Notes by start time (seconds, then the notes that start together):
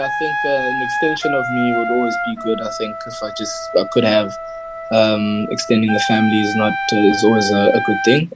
0.00 G#5
1.21 F5
2.36 E5
5.87 G5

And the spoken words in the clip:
I think uh, an extension of me would always be good. I think if I just I could have um, extending the family is not uh, is always a, a good thing.